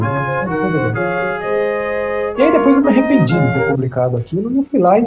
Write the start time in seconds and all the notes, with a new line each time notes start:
0.00 C#3 F4 C#5 G#5
0.25 C5
0.45 D#3 F#4 A#4 F#5
0.74 C5
0.94 F3 G#4 C#5 F5
1.20 F#3
1.40 G#3 C5 D#5
2.34 A#3 F4 A#4 C#5
2.80 C4 D#4 G#4 D#5
3.09 F#4
3.28 G#3 C#4 F4 F5
3.55 A#3 G4